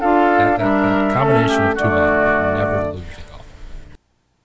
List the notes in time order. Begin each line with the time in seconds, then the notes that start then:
0.00 D4 F4 A4 F5
0.57 G3 D4 A#4 E5
1.18 A3 C#4 A4
1.48 G4
1.74 D3 A3 F#4 D5